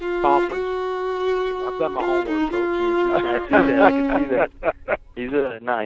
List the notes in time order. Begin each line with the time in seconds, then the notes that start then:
0.00 F4
0.51 F#4
2.00 F4
2.27 D#4
2.50 F4
3.48 C#4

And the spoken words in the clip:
Conference. You know, I've done my homework, Coach. Mhm. I see that. I can see that. He's a nah.